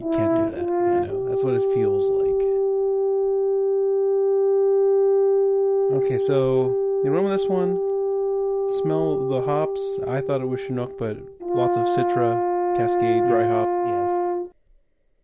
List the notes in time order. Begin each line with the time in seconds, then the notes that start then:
0.00 E4
0.56 F4
1.08 G4
11.40 F4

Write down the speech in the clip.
You can't do Yeah, that. yeah. You know, that's what it feels like. Okay, so aroma of this one, smell the hops. I thought it was Chinook, but lots of Citra, Cascade, dry yes, hop. yes